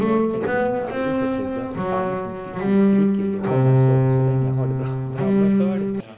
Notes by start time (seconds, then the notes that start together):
0.00 A3
0.46 B3
0.89 C4
1.75 F#3
2.59 G3
3.47 C3
5.18 G3